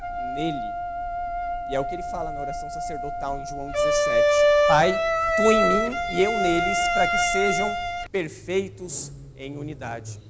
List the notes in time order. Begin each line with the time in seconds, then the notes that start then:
0.00 F5
3.74 D5
4.81 E5
5.91 F5